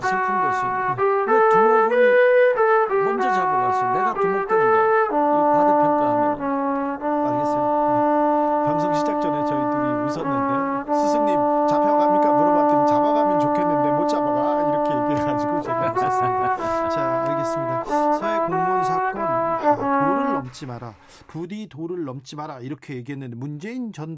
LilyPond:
\new Staff \with { instrumentName = "trombone" } { \time 4/4 \tempo 4 = 94 fis'4. g'8 a'4 b'4 | a'8 g'8 fis'4. g'8 a'4 | d'2 cis'4 d'4~ | d'1 |
cis'4 d'2.~ | d'1~ | d'8 e'8 fis'4 e'2 | d'8 e'8 fis'4 e'8. d'16 cis'4 | }